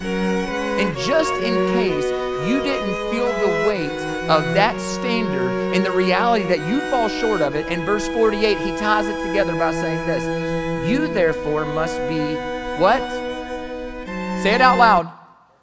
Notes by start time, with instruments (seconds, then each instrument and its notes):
0.00 cello F#3, viola C#4, violin A#4 F#5
0.46 cello G#3, violin B4
0.92 cello A#3, viola F#4, violin C#5
1.40 cello F#3, violin A#4
1.87 cello B3, violin B4 D#5
2.34 cello A#3
2.80 cello G#3, viola G#4
3.26 violin E5
3.73 cello D#3, viola F#4, violin F#5
4.22 cello E3
4.68 cello F#3, violin A#4 C#5
6.55 cello D#4, violin B4 F#5
7.49 cello E4, viola E4, violin G#5
9.39 cello E3
11.26 cello B3, viola D#4, violin F#5
14.05 cello F#3, violin C5 A5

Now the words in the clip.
And just in case you didn't feel the weight of that standard and the reality that you fall short of it, in verse 48, he ties it together by saying this You therefore must be what? Say it out loud.